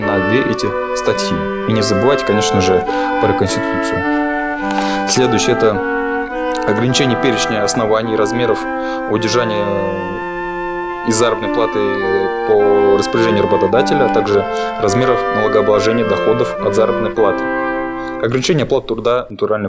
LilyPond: <<
  \new Staff \with { instrumentName = "flute" } { \time 4/4 \tempo 4 = 105 d''2. e''4 | fis''4 g''4 e''4 fis''4 | g''4 fis''8 e''8 fis''2 | e''2 g''2 |
a''1~ | a''4 g''2 a''4 | g''4 f''2 e''4 | d''2 c''2 | }
  \new Staff \with { instrumentName = "oboe" } { \time 4/4 a'4 b'2 c''4~ | c''4 b'4 a'2 | b'4 a'8 g'8 fis'4 b'8 a'8 | g'2 c''2~ |
c''1 | d''2 c''2 | b'4 c''4 d''4. c''8~ | c''4 b'4 g'2 | }
  \new Staff \with { instrumentName = "clarinet" } { \time 4/4 fis'2 g'2 | a'4 d'4 e'4 d'4~ | d'4 c'4 cis'4 dis'4 | b2 e'2 |
f'1~ | f'2 e'4 f'8 e'8 | d'4 a'4 g'4. a'16 ais'16 | a'4 g'8 f'8 e'2 | }
  \new Staff \with { instrumentName = "bassoon" } { \time 4/4 d'4 b4 g4 c'4 | a4 b4 cis'4 d'4 | g4 a4 ais4 b4 | e2 c4 c'4 |
f2. f'8 e'8 | d'8 c'8 ais4 c'4 f4 | g4 a4 b4 c'4 | f4 g4 c2 | }
>>